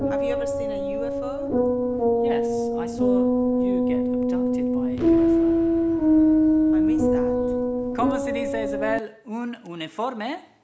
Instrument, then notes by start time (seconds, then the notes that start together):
tuba
0.00 C#4
1.51 B3
1.99 A#3
2.97 B3
5.01 E4
5.97 D#4
6.99 B3
8.02 C#4